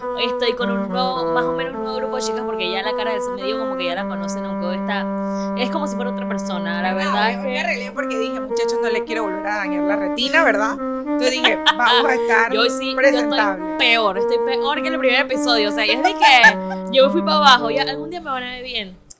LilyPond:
\new Staff \with { instrumentName = "bassoon" } { \time 4/4 \tempo 4 = 106 b4 g8 fis8 e4 a4~ | a4 b4 c'4 g4~ | g1~ | g2 c'4 ais4 |
dis'4 d'4 cis'4 c'8 d'8 | dis'4 ais4 c'4 d'4 | dis'4 ais4 c'4 d'4 | dis'4 fis4 g4 d4 | }